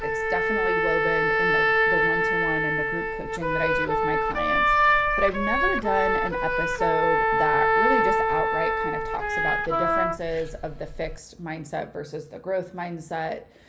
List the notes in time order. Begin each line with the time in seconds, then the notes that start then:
0.00 A4
3.41 B4
3.88 A4
4.34 D5
5.32 C#5
5.83 A4
6.30 B4
6.79 A4
9.19 G#4
9.69 E4